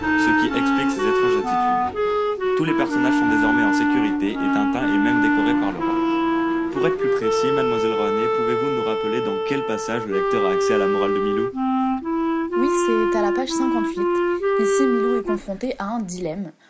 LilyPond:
\new Staff \with { instrumentName = "clarinet" } { \time 4/4 \tempo 4 = 125 dis'4 cis'4 fis'4 b4 | gis'4 fis'8 e'8 d'2~ | d'4 cis'4 d'2 | e'2 fis'8 g'8 a'4~ |
a'1~ | a'4 g'2. | c'4 e'4 f'2 | e'4 f'4 g'4.~ g'16 f'16 | }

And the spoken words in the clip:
ce qui explique ses étranges attitudes. Tous les personnages sont désormais en sécurité et Tintin est même décoré par le roi. Pour être plus précis, mademoiselle René, pouvez-vous nous rappeler dans quel passage le lecteur a accès à la morale de Milou? Oui, c'est à la page 58. Ici, Milou est confronté à un dilemme.